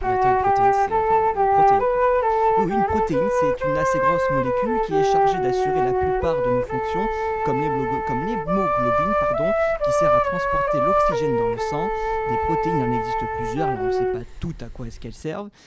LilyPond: \new Staff \with { instrumentName = "flute" } { \time 4/4 \tempo 4 = 135 fis'4 g'4 a'4 g'4 | b'4 a'4 g'8 a'8 b'4 | c''2 b'8 a'8 g'4 | fis'2 b'4 a'4~ |
a'2. d''4~ | d''4 e''4 d''4 cis''4 | d''4 ais'4 a'2~ | a'2~ a'8 g'8 fis'4 | }